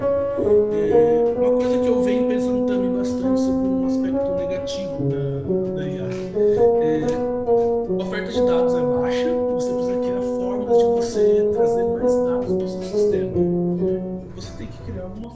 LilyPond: \new Staff \with { instrumentName = "tuba" } { \time 4/4 \tempo 4 = 135 cis'4 gis4 ais4 b4~ | b2.~ b16 c'8.~ | c'4~ c'16 cis'2 cis8.~ | cis16 fis2 gis8 ais4 b16~ |
b8. ais4 fis4 b4~ b16~ | b1 | ais4 gis4 ais4 b4 | fis4 gis8 fis8 f4 fis4 | }